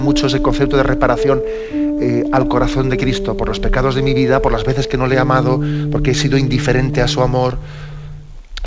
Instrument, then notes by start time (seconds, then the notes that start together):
tuba
0.00 D4
1.13 A3
1.70 D4
2.83 G3
3.95 A3
5.08 D3